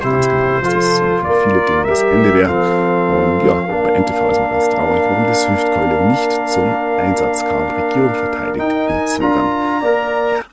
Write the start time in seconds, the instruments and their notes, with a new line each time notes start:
0.00 tuba C3, trombone E4, horn G4, trumpet C5
0.60 tuba F3, trombone F4, horn A4
1.23 tuba A#3, horn A#4, trumpet D5
1.84 tuba G3, trombone G4, trumpet E5
2.43 tuba F3, trombone C4, horn A4, trumpet F5
3.70 tuba A#3, trombone D4, horn A#4
8.58 trombone D#4, tuba D#4, trumpet G5
8.87 trumpet G#5
9.20 tuba D4, trombone F4, trumpet A#5
9.79 tuba A#3, trombone A#4, horn D5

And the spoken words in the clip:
ich, ganz genau, dass das ähm, für viele Dinge das Ende wäre. Und ja, bei NTV ist man ganz traurig, warum die SWIFT-Keule nicht zum Einsatz kam. Regierung verteidigt ihr Zögern. Ja,